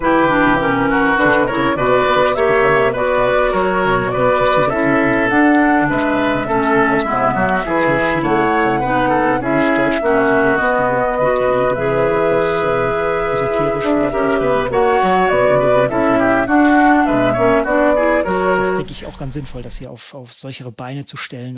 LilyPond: <<
  \new Staff \with { instrumentName = "flute" } { \time 4/4 \tempo 4 = 102 b'4 ais'4 b'8 cis''8 d''4 | e''4 d''4 cis''4 d''4 | e''4 fis''4 e''2~ | e''2 fis''2 |
e''2 dis''2 | e''1~ | e''4 fis''4 d''4 e''4 | fis''4 e''4 d''4 cis''4 | }
  \new Staff \with { instrumentName = "oboe" } { \time 4/4 g'4. fis'4 ais'8 b'4 | cis''4 b'4 ais'4 b'4 | a'2 b'4 a'4 | e'8 fis'8 gis'4 cis''4 b'8 a'8 |
gis'4 fis'2 b'4~ | b'1 | ais'8 b'8 cis''4. b'8 a'8 g'8 | fis'4 b'8 cis''8 fis'8 gis'8 ais'4 | }
  \new Staff \with { instrumentName = "clarinet" } { \time 4/4 e'8 d'8 cis'4 d'8 e'8 fis'4 | g'4 fis'2. | e'4 d'2 cis'4 | b4 e'2 dis'4 |
e'4 cis'4 b4 fis'4 | gis'1 | g'4 fis'2 e'4 | d'4. cis'8 d'8 e'8 fis'4 | }
  \new Staff \with { instrumentName = "bassoon" } { \time 4/4 e2 d8 cis8 b,8 b8 | ais4 b4 fis4 b4 | cis'4 d'4 gis4 a4 | gis8 fis8 e4 a4 b4 |
cis'4 ais4 b2 | e2. e'8 d'8 | cis'8 b8 ais8 fis8 b4 cis'4 | d'4 gis8 ais8 b4 fis4 | }
>>